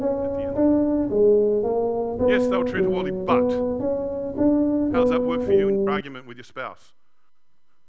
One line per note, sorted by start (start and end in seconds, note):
0.00 0.55 C#4
0.55 1.10 D4
1.10 1.63 G#3
1.63 2.18 A#3
2.18 2.73 B3
2.76 3.28 F#3
3.28 3.80 B3
3.80 4.34 C#4
4.37 4.91 D4
4.93 5.46 B3
5.46 6.00 G3